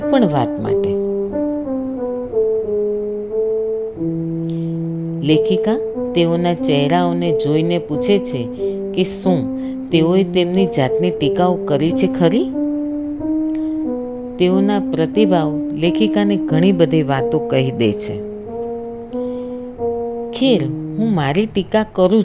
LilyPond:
\new Staff \with { instrumentName = "tuba" } { \time 4/4 \tempo 4 = 91 d'4 g4 d'8 c'8 b8 a8 | gis4 a4 e2 | a4 b4 c'4 a4 | b4 g4 c'4 f4 |
ais8 a8 g4 c'4 d'4 | dis'4 b4 c'4 d'4 | dis'4 c'4 ais4 gis4 | ais4 b4 ais4 dis4 | }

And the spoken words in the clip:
પણ વાત માટે. લેખિકા તેઓના ચહેરાઓને જોઈને પૂછે છે કે શું તેઓએ તેમની જાતની ટીકાઓ કરી છે ખરી? તેઓના પ્રતિભાવ લેખિકાને ઘણી બધી વાતો કહી દે છે. ખેર, હું મારી ટીકા કરું